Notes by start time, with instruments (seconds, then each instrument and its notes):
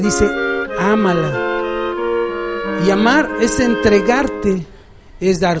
0.00 bassoon C#4, clarinet F4 G#4, oboe F5
0.33 clarinet G4 A#4
0.65 bassoon G#3, clarinet G#4 C5, oboe D#5
0.97 clarinet F#4
1.29 bassoon A3, clarinet F4, oboe F5
1.62 oboe D#5
1.94 bassoon A#3, clarinet A#4, oboe C#5
2.28 bassoon G#3
2.62 bassoon G3, clarinet D#4
3.25 bassoon G#3, clarinet G#4, oboe C5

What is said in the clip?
dice, ámala. Y amar es entregarte, es dar